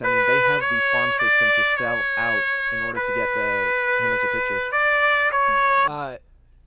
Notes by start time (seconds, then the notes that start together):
0.03 B4
0.60 C#5
1.18 D5
1.76 C#5
2.95 B4
4.71 D5
5.31 C#5